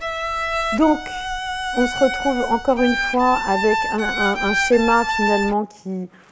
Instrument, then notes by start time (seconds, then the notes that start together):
violin
0.00 E5
0.81 F#5
2.76 G5
3.19 A5
3.98 F#5
4.35 G5
4.72 A5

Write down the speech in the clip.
Donc, on se retrouve encore une fois avec un, schéma finalement qui